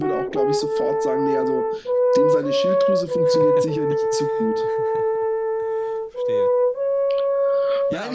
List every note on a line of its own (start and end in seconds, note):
0.00 0.31 F#4
0.34 0.60 G#4
0.60 1.82 A4
1.85 2.42 B4
2.42 3.03 C#5
3.07 3.67 B4
3.67 6.12 A4
6.14 6.74 B4
6.74 7.96 C#5